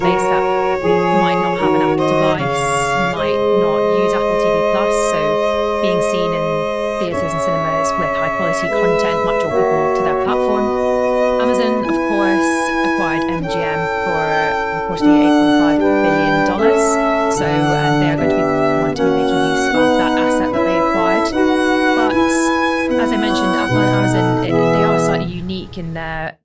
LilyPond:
<<
  \new Staff \with { instrumentName = "violin" } { \time 4/4 \tempo 4 = 76 cis''2~ cis''8 dis''8 f''4 | dis''1~ | dis''4 e''2.~ | e''4 dis''2 gis''4~ |
gis''4 g''2 fis''4 | g''4 e''4 fis''4 e''4 | fis''2 e''4 fis''4 | gis''4 fis''2 e''4 | }
  \new Staff \with { instrumentName = "saxophone" } { \time 4/4 ais'4 gis'4 ais'8 c''8 cis''4 | c''1~ | c''4 cis''2 b'4 | cis''4 b'2.~ |
b'4 a'2. | b'4 a'2 g'4 | fis'4 b'4. a'8 b'4~ | b'4. cis''8 b'8 a'8 gis'4 | }
  \new Staff \with { instrumentName = "saxophone" } { \time 4/4 fis'4 gis'4 fis'4 gis'4~ | gis'1~ | gis'1 | fis'2. e'4~ |
e'2. d'4~ | d'4 cis'4 d'2 | cis'4 dis'4 e'4 fis'4 | e'2 dis'4 b4 | }
  \new Staff \with { instrumentName = "tuba" } { \time 4/4 fis4 f4 dis4 cis4 | gis1~ | gis4 cis'2 gis4 | ais4 b2 e'4~ |
e'4 cis'2 d'4 | g4 a4 d4 b4 | ais4 b4 cis'4 dis'4 | e'4 b4 b,4 e4 | }
>>